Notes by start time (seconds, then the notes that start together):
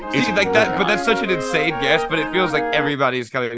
0.00 G#3 D#4 C5 G#5
0.39 A#3 C#4 A#4 F#5
0.63 C4 D#4
0.82 C#4 F4 G#4 F5
1.03 F#4 A#4
1.24 C4 G#4 C5 D#5
1.48 F5
1.67 A#3 A#4 C#5 G5
1.88 D#5
2.08 G#3 D#4 C5 G#5
2.31 A#4 G5
2.49 A#3 G#4 F5
2.71 D4